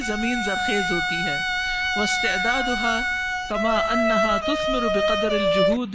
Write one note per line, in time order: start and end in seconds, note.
0.00 3.53 F#5
3.54 4.41 E5
4.41 5.29 D#5
5.29 5.73 D5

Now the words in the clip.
زمین زرخیز ہوتی ہے۔ وسطاد کما انہا تثمر بقدر الجہود